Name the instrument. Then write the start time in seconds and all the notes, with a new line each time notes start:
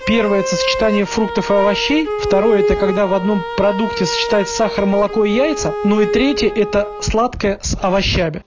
violin
0.00 C5
1.04 A#4
2.04 G#4
3.02 A#4
5.07 G#4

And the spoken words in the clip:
Первое– это сочетание фруктов и овощей. Второе– это когда в одном продукте сочетается сахар, молоко и яйца. Ну и третье– это сладкое с овощами.